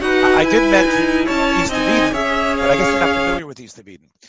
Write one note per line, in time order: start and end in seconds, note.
0.00 0.40 D#4
0.00 0.42 F#4
0.00 1.25 B4
0.00 0.43 F#5
0.40 0.82 E4
0.40 1.70 E4
0.40 1.27 G#5
0.84 1.27 D#4
1.25 1.68 C#4
1.25 1.67 C#5
1.25 1.70 A5
1.68 2.11 C4
1.68 2.13 D#4
1.68 2.11 D#5
1.68 2.13 G#5
2.11 3.39 C#4
2.11 3.39 G#4
2.11 3.39 C#5
2.11 2.56 E5
2.57 3.39 F5